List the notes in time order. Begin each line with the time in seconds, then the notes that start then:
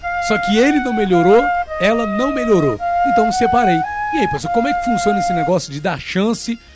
0.02 F5
0.53 F#5
1.10 F5
1.66 D#5
2.78 F5
3.30 F#5
3.83 G#5
4.43 F5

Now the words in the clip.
Só que ele não melhorou, ela não melhorou. Então separei. E aí, pastor, como é que funciona esse negócio de dar chance